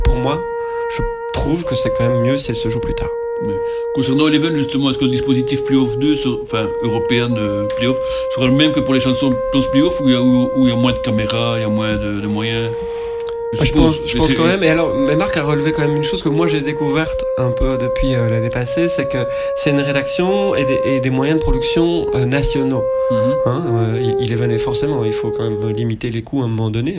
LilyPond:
\new Staff \with { instrumentName = "horn" } { \time 4/4 \tempo 4 = 74 ais'2 c''4 ais'4~ | ais'2 gis'2 | ais'4 c''2.~ | c''2. ais'4~ |
ais'2 c''4 ais'4 | gis'8 ais'8 c''2 cis''4~ | cis''4 c''4 ais'4 gis'8 ais'8 | c''4 f'8 g'8 gis'2 | }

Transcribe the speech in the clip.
Pour moi, je trouve que c'est quand même mieux si elle se joue plus tard. Concernant Eleven, justement, est-ce que le dispositif Playoff 2, enfin, européen de Playoff, sera le même que pour les chansons Playoff y a, où il y a moins de caméras, il y a moins de moyens? Je, pense, je pense quand même. Et alors, mais Marc a relevé quand même une chose que moi j'ai découverte un peu depuis euh, l'année passée, c'est que c'est une rédaction et des, et des, moyens de production euh, nationaux. Mm-hmm. hein, euh, il, il, est venu forcément. Il faut quand même limiter les coûts à un moment donné.